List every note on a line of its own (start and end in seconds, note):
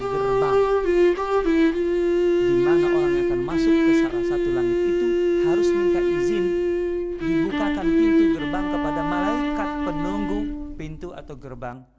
0.00 0.84 G4
0.84 1.14 F4
1.16 1.45 G4
1.45 1.73 E4
1.73 3.49 F4
3.51 4.09 E4
4.10 7.19 F4
7.20 7.49 E4
7.51 7.80 D4
7.82 8.37 E4
8.37 10.73 D4